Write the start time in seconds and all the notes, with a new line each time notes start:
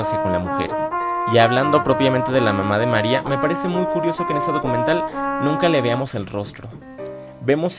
0.00 D#4
0.43 C#4
0.70 D#4
0.91 F4
1.39 F#4
1.62 F4
1.86 D#4
2.35 C#4
2.77 D#4
3.27 C#4
3.72 D#4
4.17 F4
4.66 D#4
5.12 C#4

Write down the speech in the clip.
hacia con la mujer. Y hablando propiamente de la mamá de María, me parece muy curioso que en este documental nunca le veamos el rostro. Vemos